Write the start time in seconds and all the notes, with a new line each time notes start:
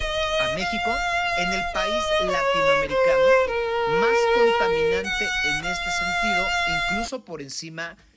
0.00 D#5
0.59 F5
1.73 D#5
2.28 C#5
2.89 C5
3.47 A#4
5.03 F#5
5.62 F5